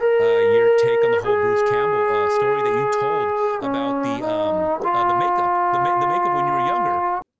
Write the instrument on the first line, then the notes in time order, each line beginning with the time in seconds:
trombone
0.00 A#4
1.24 G#4
3.61 C#4
4.20 D#4
4.83 F4